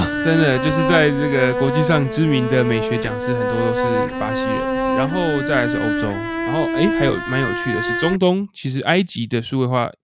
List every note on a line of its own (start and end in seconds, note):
0.00 0.51 D4
0.52 1.02 C4
1.02 2.03 B3
2.03 3.05 A3
3.07 4.09 B3
4.09 5.09 C4
5.09 6.11 D4
6.11 7.13 E4
7.13 8.14 F4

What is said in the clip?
真的就是在这个国际上知名的美学讲师很多都是巴西人。然后再来是欧洲，然后哎，还有蛮有趣的是中东，其实埃及的数位化。